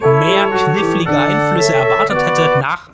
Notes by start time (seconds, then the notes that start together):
0.00 A3 E4 A4 C#5
0.26 G3
0.51 F#3 F#4
0.76 E3 G4
1.05 D3 A4 D5 F#5
1.56 A3 C#5 E5
2.09 B3 F#4 B4 D5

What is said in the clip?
mehr knifflige Einflüsse erwartet hätte nach